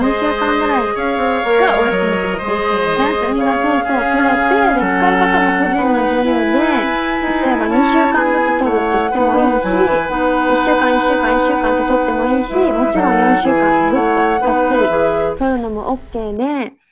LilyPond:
<<
  \new Staff \with { instrumentName = "flute" } { \time 4/4 \tempo 4 = 125 dis''2 f''2 | dis''2. f''4~ | f''2 fis''2~ | fis''4 gis''2. |
a''4 gis''4 fis''2 | gis''4 fis''2.~ | fis''2 e''4 fis''4 | gis''4 fis''4.~ fis''16 e''4~ e''16 | }
  \new Staff \with { instrumentName = "oboe" } { \time 4/4 c''2 cis''2~ | cis''4 c''2 cis''4 | gis'2 a'2 | b'1 |
cis''4 gis'4 cis''4 b'4~ | b'1~ | b'2. a'4 | gis'4 cis''4 b'2 | }
  \new Staff \with { instrumentName = "clarinet" } { \time 4/4 gis'2. ais'4~ | ais'4 gis'2. | cis'1 | dis'4 e'2.~ |
e'2. dis'4 | e'4 dis'2.~ | dis'2 e'4 dis'4 | e'2 dis'4 gis'4 | }
  \new Staff \with { instrumentName = "bassoon" } { \time 4/4 gis2 cis'8 c'8 ais8 gis8 | fis4 gis2 cis4 | cis'4 cis4 fis2 | b4 e'2 dis'4 |
cis'4 b4 a4 b4 | fis8 e8 b2.~ | b2 gis4 fis4 | e4 a4 b4 e4 | }
>>